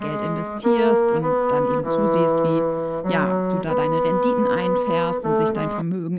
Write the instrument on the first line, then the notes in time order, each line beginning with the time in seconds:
bassoon
0.00 G#3
0.63 A#3
1.21 B3
1.83 E3
3.03 F#3
3.67 B3
5.23 A3
5.54 G#3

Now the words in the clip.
Geld investierst und dann eben zusiehst, wie ja, du da deine Renditen einfährst und sich dein Vermögen